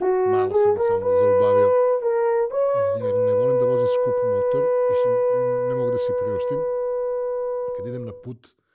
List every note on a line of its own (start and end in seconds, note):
0.00 0.50 F#4
0.50 0.76 G#4
0.76 1.01 A#4
1.01 2.02 B4
2.02 2.50 A#4
2.50 3.00 C#5
3.00 8.30 B4